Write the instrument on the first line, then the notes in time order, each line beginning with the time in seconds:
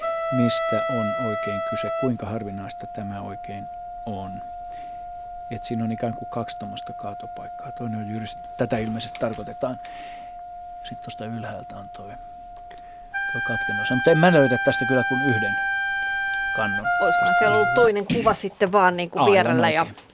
clarinet
0.00 E5
2.10 F5
13.12 G5
16.83 F5